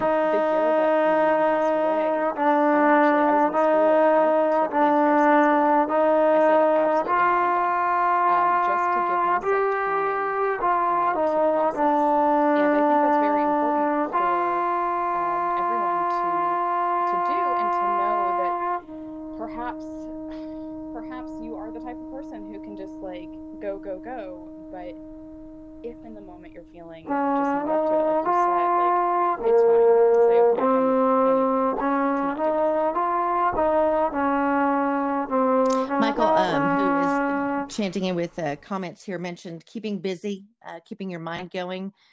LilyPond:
\new Staff \with { instrumentName = "trombone" } { \time 4/4 \tempo 4 = 51 dis'2 d'4 dis'4 | d'4 dis'4 f'2 | g'4 f'8 dis'8 d'2 | f'1 |
dis'1~ | dis'2. cis'8 dis'8 | f'4 ais4 c'4 cis'8 dis'8 | f'8 dis'8 cis'4 c'8 cis'16 dis'16 cis'4 | }